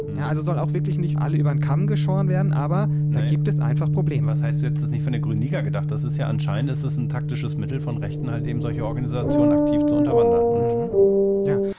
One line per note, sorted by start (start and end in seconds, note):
0.00 9.25 D3
9.26 10.08 D4
10.09 10.91 A#3
10.91 11.73 G3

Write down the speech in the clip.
Ja, also soll auch wirklich nicht alle über den Kamm geschoren werden, aber da Nee. gibt es einfach Probleme. Was heißt, du hättest es nicht von der Grünen Liga gedacht? Das ist ja anscheinend, ist es ein taktisches Mittel von Rechten, halt eben solche Organisationen aktiv zu unterwandern. Und Ja,